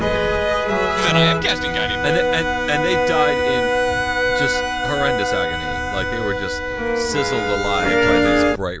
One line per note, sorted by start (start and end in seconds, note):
0.00 0.69 G#3
0.00 1.39 G#4
0.00 7.84 B4
0.00 0.68 D#5
0.68 1.05 F#3
0.68 1.39 E5
1.06 1.40 E3
1.39 6.76 B3
1.39 7.82 D#4
1.39 7.14 F#5
6.77 7.12 A#3
7.12 7.83 G#3
7.12 8.56 F5
7.84 8.56 A#3
7.84 8.55 D4
7.84 8.20 A#4
8.23 8.56 G#4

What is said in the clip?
away from you. then I am casting guiding. Bolt. And they, and and they died in just horrendous agony. Like they were just sizzled alive by these bright